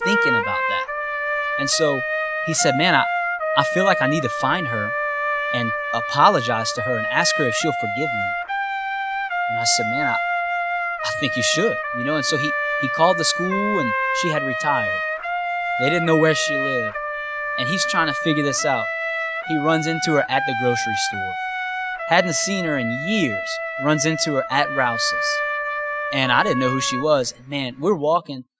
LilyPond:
\new Staff \with { instrumentName = "trumpet" } { \time 4/4 \tempo 4 = 71 ais'8 c''8 d''4 dis''4 f''4 | dis''4 d''2. | dis''4 f''4 g''4 f''4~ | f''4 dis''4 d''2 |
c''4 dis''4 f''4 dis''4 | d''2 e''4 fis''4 | g''4 fis''4 e''2~ | e''4 d''2 cis''4 | }